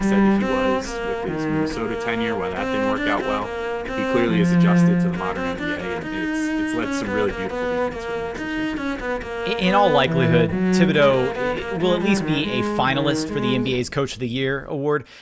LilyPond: \new Staff \with { instrumentName = "cello" } { \time 4/4 \tempo 4 = 140 g4 c'4 ais4 dis4 | ais2 c'4 d'8 c'8 | ais4 c'4 f2 | ais8 c'8 d'8 ais8 dis'2 |
cis'8 b8 ais8 b4 ais4 dis'8~ | dis'8 cis'8 b8 ais4 b4 e8~ | e8 fis4 gis8 ais8 b8 ais8 gis8 | g8 dis8 gis4 dis4 gis4 | }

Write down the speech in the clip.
said that he was with his minnesota tenure why that didn't work out well. He clearly has adjusted to the modern nba and it's it's led some really beautiful defense for the Knicks this year in all likelihood, Thibodeau will at least be a finalist for the NBA's Coach of the Year award.